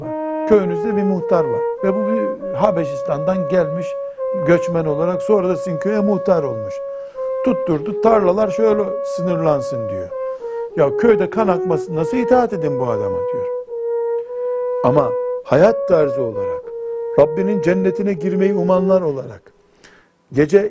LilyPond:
\new Staff \with { instrumentName = "horn" } { \time 4/4 \tempo 4 = 101 dis'4 gis'4 ais'4 c''4 | cis''2. c''4 | cis''1 | c''4 gis'4 cis''2~ |
cis''4 c''8 ais'8 gis'4 fis'4 | ais'4 b'2 ais'4 | b'2 cis''4. b'8 | ais'2~ ais'8 gis'4 g'8 | }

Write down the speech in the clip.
var. Köyünüzde bir muhtar var. Ve bu bir Habeşistan'dan gelmiş göçmen olarak sonra da sizin köye muhtar olmuş. Tutturdu tarlalar şöyle sınırlansın diyor. Ya köyde kan akmasın nasıl itaat edin bu adama diyor. Ama hayat tarzı olarak, Rabbinin cennetine girmeyi umanlar olarak, gece